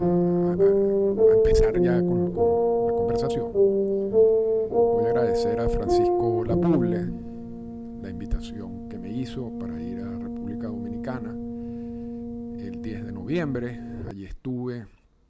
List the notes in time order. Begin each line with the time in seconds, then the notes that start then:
0.00 F3
0.57 G3
1.17 A3
1.73 F3
2.36 A#3
3.53 G3
4.11 A3
4.72 A#3
5.86 F4
6.49 F3
7.04 A#3